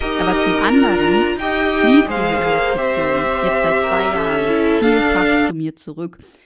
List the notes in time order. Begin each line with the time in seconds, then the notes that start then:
0.00 D#4 G4 A#4 D#5
0.68 D4 F4 A#5
1.36 D#4 G4 D#5 G5
2.06 G#3 G#4 C5 F5
2.42 A#3
2.76 C4 G4 E5
3.82 A#4
4.12 C#4 A4
4.48 E4
4.81 D4 F5